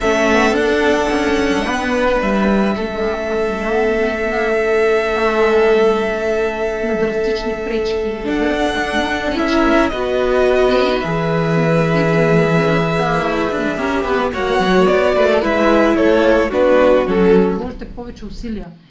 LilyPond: <<
  \new Staff \with { instrumentName = "violin" } { \time 4/4 \tempo 4 = 109 e''4 fis''2. | e''1~ | e''1~ | e''2. fis''4~ |
fis''4 e''4 dis''2 | e''1~ | e''2 fis''4 d''4 | e''4 cis''4 b'4 a'4 | }
  \new Staff \with { instrumentName = "violin" } { \time 4/4 a'2. b'4~ | b'4 a'2.~ | a'1~ | a'1~ |
a'4~ a'16 ais'8. b'2~ | b'1~ | b'4 ais'8 b'8 cis''4. b'16 a'16 | b'4 a'4 fis'2 | }
  \new Staff \with { instrumentName = "viola" } { \time 4/4 cis'4 d'2.~ | d'4 cis'2.~ | cis'1~ | cis'2. d'4~ |
d'4 e'4 fis'2 | gis'1~ | gis'4 g'4 fis'2 | e'2 d'4 cis'4 | }
  \new Staff \with { instrumentName = "cello" } { \time 4/4 a4 d'4 cis'4 b4 | g4 a2.~ | a1~ | a2. d'4~ |
d'4 cis'4 b2 | e1 | e'8 d'8 cis'8 b8 ais8 fis8 b8 a8 | gis4 a4 b4 fis4 | }
>>